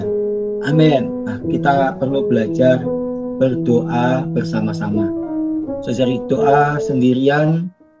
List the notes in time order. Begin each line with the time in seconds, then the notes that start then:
0.00 G#3
0.68 B3
1.43 E3
1.75 F#3
2.10 G#3
2.44 E3
2.83 B3
3.50 E3
4.95 E4
5.26 D#4
5.66 C#4
5.99 B3
6.35 A3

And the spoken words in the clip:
ya. Amin. Nah, kita perlu belajar berdoa bersama-sama. Saudari doa sendirian